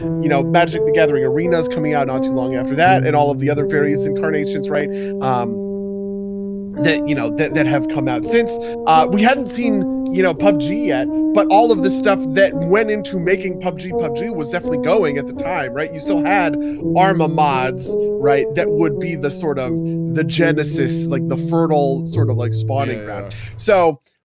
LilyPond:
\new Staff \with { instrumentName = "tuba" } { \time 4/4 \tempo 4 = 84 e4 a4 b4 c'4 | c4 g2.~ | g4. d'4 dis'4 ais8~ | ais8 b4 c'4 d'4 dis'8~ |
dis'8 c'4 cis'4 fis4 ais8~ | ais8 b4 cis'4 d'4 e8~ | e8 fis8 gis8 a8 gis8 fis4 e8~ | e8 d8 e2 a,4 | }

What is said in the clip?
you know magic the gathering arena is coming out not too long after that and all of the other various incarnations right? Um that you know that that have come out since. Uh we hadn't seen you know PUBG yet but all of the stuff that went into making PUBG PUBG was definitely going at the time right? You still had arma mods right that would be the sort of the genesis like the fertile sort of like spawning Yeah, ground. yeah. so